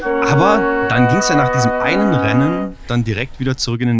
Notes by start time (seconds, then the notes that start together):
0.00 A#3 C#4 F#4 C#5
0.90 B3 D#5
1.82 C#4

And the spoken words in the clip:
Aber dann ging es ja nach diesem einen Rennen dann direkt wieder zurück in den